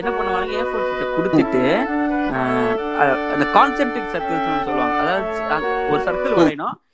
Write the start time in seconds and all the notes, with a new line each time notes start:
0.00 A#3 F#4 C#5 F#5
0.46 B3 B4 D#5
1.39 C#4 E4 A4 E5
1.85 D4 F#5
2.09 B4
2.32 A3 A4 C#5 E5
2.77 D4 D5 F#5
4.18 C#4 E5 G5
4.64 D4 D5 F#5
5.10 A3 C#5 E5
5.58 A#3 F#4 F#5
6.04 B3 B4 D5